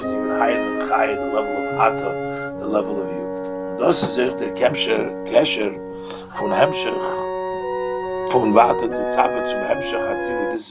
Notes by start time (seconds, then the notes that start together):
0.00 C4 D#4 G#4 D#5
0.84 C#4 F5
1.70 C#3
2.53 F#3 A#4 F#5
6.34 F#4 C#5 A#5
7.60 B4
8.02 C#5
8.49 A#4
8.87 B3 D#5 G#5
9.71 C#4 F4 C#5
10.15 B4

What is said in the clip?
is even higher than Chaya, the level of Ata, the level of you. Und das ist der Kesher, von von zum Hatzivu. This